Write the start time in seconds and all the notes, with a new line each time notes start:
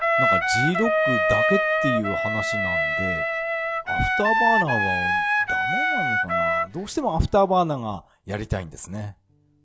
0.00 E5
0.41 F#5
0.74 E5
0.83 D#5
2.03 E5
3.86 F#5
4.24 A5
4.67 G#5
5.47 F#5
6.28 E5